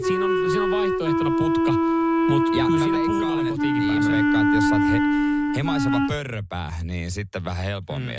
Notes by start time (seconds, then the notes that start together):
0.00 F#4
1.02 E4
3.55 D4
5.62 C#4